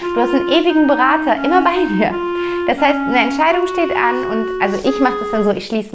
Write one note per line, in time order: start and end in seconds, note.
0.00 0.65 F4
0.65 1.34 D#4
1.34 1.69 C#4
1.72 2.07 D#4
2.09 2.74 F4
2.74 3.44 C#4
3.48 4.83 F#4
4.83 5.52 G#4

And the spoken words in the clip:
Du hast einen ewigen Berater immer bei dir. Das heißt, eine Entscheidung steht an und also ich mache das dann so, ich schließe